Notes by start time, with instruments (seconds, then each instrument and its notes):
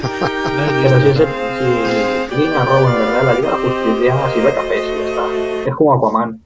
0.00 cello D#4, viola G4, violin A#4 G5
1.14 cello C4, viola G#4, violin C5 F5
2.28 cello B3, viola G4, violin D5 G5
2.86 violin F5
3.42 cello C4, violin C5 D#5
3.98 cello A#3
4.55 cello A3, viola F#4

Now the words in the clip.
Pero si, ese, si Green Arrow en verdad en la Liga de la Justicia sirve café, sí, ya está. Es como Aquaman.